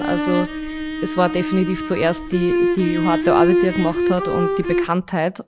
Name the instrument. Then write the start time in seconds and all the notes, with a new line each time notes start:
viola
0.00 D4
0.46 D#4
2.31 F4
2.78 D#4
3.23 F4
3.68 D#4
3.94 F4
4.17 G4
4.64 F4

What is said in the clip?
Also es war definitiv zuerst die, die harte Arbeit, die er gemacht hat und die Bekanntheit